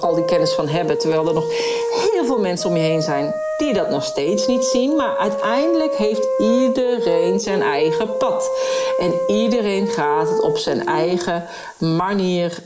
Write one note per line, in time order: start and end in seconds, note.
0.00 0.65 C5
0.66 2.57 A#4
2.57 4.18 D#5
4.22 4.86 C5
4.86 6.12 C#5
6.12 6.77 C5
6.79 7.43 A#4
7.43 7.74 G#4
7.74 8.05 A#4
8.05 9.67 C5
9.70 9.99 A#4
9.99 10.64 A4
10.65 11.30 F4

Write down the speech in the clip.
al die kennis van hebben. Terwijl er nog heel veel mensen om je heen zijn die dat nog steeds niet zien. Maar uiteindelijk heeft iedereen zijn eigen pad. En iedereen gaat het op zijn eigen manier